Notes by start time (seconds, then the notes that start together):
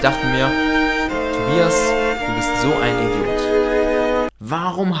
0.00 D#4 A#4 G5
1.08 A3 C5 F5
2.16 A#3 D4 A#4
2.69 G#4
3.25 B3 D#4 D#5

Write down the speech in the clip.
dachte mir, Tobias, du bist so ein Idiot. Warum